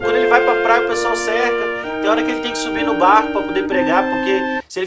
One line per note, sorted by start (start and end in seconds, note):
0.00 0.92 A3
0.00 1.85 F4
0.00 0.94 C5
0.00 0.91 F5
0.91 1.83 A#3
0.91 3.70 A#4
0.91 1.83 D5
1.83 2.75 D#4
1.83 4.60 D#4
1.83 3.67 G5
2.76 3.69 D4
3.70 4.60 C4
3.70 4.60 C5
3.70 4.60 A5